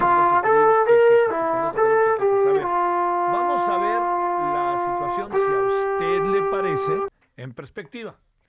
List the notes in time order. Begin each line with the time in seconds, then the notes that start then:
0.00 F4
0.43 A4
0.86 A#4
1.30 E4
1.76 A4
2.19 G4
2.62 F4
5.32 G4